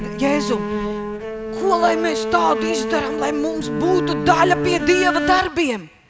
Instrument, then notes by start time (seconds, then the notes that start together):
cello
0.00 G#3
1.19 A3
3.59 D3
4.78 D4